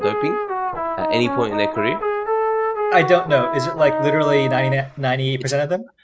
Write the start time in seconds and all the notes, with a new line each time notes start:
0.00 G#4
0.48 F#4
0.75 E4
0.99 D#4
1.23 C#4
1.51 D#4
1.74 E4
2.00 G#4
2.26 A4
2.75 G#4
3.00 F#4
3.29 E4
3.77 D#4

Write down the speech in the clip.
doping at any point in their career? I don't know. Is it like literally 98 percent of them?